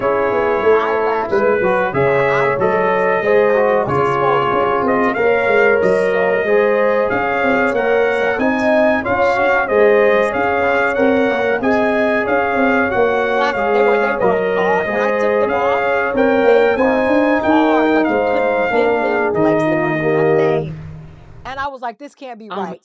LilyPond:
<<
  \new Staff \with { instrumentName = "trumpet" } { \time 4/4 \tempo 4 = 93 cis''2 b'4 e''4 | dis''2 cis''4. dis''8 | f''4 dis''2 f''4 | fis''4 gis''4 f''4 dis''4 |
f''4 fis''4 gis''4 f''4 | fis''4 f''4 dis''2 | f''4 g''4 gis''4 g''4 | f''2 dis''2 | }
  \new Staff \with { instrumentName = "horn" } { \time 4/4 gis'4 a'4 b'4 cis''4~ | cis''4 c''4 gis'2 | cis''2 c''4 cis''4~ | cis''4 dis''4 cis''4 c''4 |
cis''2 dis''4 cis''4~ | cis''2. c''4 | cis''2 c''4 ais'4 | c''4 ais'8 gis'4 f'8 g'4 | }
  \new Staff \with { instrumentName = "trombone" } { \time 4/4 e'2~ e'8 fis'8 gis'4 | a'4 gis'8 fis'8 f'2 | ais'2 gis'2 | ais'4 dis'4 f'8 fis'8 gis'4~ |
gis'4 ais'4 gis'2 | fis'4 gis'4 ais'4 gis'4~ | gis'4 ais'4 dis'2~ | dis'4 d'4 dis'4 ais4 | }
  \new Staff \with { instrumentName = "tuba" } { \time 4/4 cis'8 b8 a4 gis8 fis8 cis4 | fis4 gis4 cis4 cis'8 c'8 | ais8 gis8 fis4 gis4 cis'8 c'8 | ais4 c'4 cis'4 gis4 |
cis'4 c'8 ais8 c'4 cis'8 c'8 | ais4 gis4 fis4 gis4 | cis'4 c'8 ais8 c'8 d'8 dis'4 | gis4 ais4 dis2 | }
>>